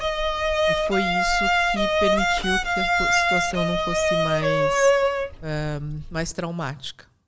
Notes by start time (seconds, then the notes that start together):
0.00 D#5
0.91 F5
1.76 D#5
2.17 F5
2.43 F#5
2.64 F5
3.55 D#5
4.42 C#5